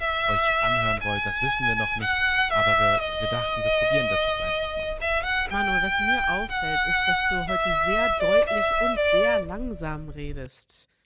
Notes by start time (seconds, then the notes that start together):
0.00 E5
1.00 G#5
2.01 F#5
2.50 E5
2.99 D#5
5.01 E5
5.23 F#5
5.50 G5
6.48 F#5
7.47 E5
8.20 D5
8.46 E5
8.96 D5